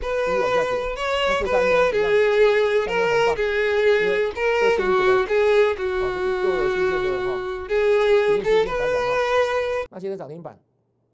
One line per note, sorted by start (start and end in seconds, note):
0.02 0.96 B4
0.96 1.44 C#5
1.45 1.92 B4
1.92 2.87 G#4
2.87 3.35 A#4
3.36 4.32 G#4
4.35 4.78 A#4
4.78 5.26 F#4
5.28 5.76 G#4
5.77 7.68 F#4
7.68 8.40 G#4
8.43 8.65 A4
8.65 9.85 B4